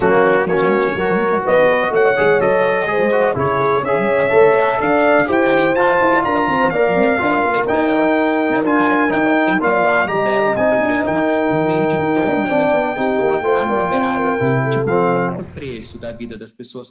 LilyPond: <<
  \new Staff \with { instrumentName = "trumpet" } { \time 4/4 \tempo 4 = 125 fis'4 cis''2 dis''4 | fis''4 dis''2 cis''4 | e''2 f''4 g''4 | a''4 ais''4 f''2 |
g''2 gis''4 g''4 | f''4 ais''4 gis''4 g''4~ | g''1~ | g''2. f''4 | }
  \new Staff \with { instrumentName = "horn" } { \time 4/4 cis'4 fis'4 ais'4 b'4 | cis''2 c''4 gis'4 | cis''2 d''4 c''4~ | c''4 ais'8 c''8 d''4 ais'4~ |
ais'1 | d''4 dis''2 ais'4~ | ais'2 d''4 g'4 | c''8 d''8 c''8 ais'4 a'4. | }
  \new Staff \with { instrumentName = "trombone" } { \time 4/4 ais4 cis'4 fis'2~ | fis'8 gis'8 a'4 gis'8 fis'8 e'4 | gis'4 a'2 g'4 | f'2 ais'4 f'4 |
dis'2 f'4 dis'4 | f'4 g'4 dis'2~ | dis'2 d'4 dis'4 | f'2 e'4 c'4 | }
  \new Staff \with { instrumentName = "tuba" } { \time 4/4 fis4 ais4 fis4 b4 | a8 gis8 fis4 gis4 cis4 | cis'4 a4 d'4 e'4 | f'8 e'8 d'8 c'8 ais8 c'8 d'8 ais8 |
dis'2 d'4 dis'4 | ais4 g4 c'8 d'8 dis'4 | dis4 dis'8 d'8 c'8 b8 c'8 ais8 | a8 ais8 c'4 c4 f4 | }
>>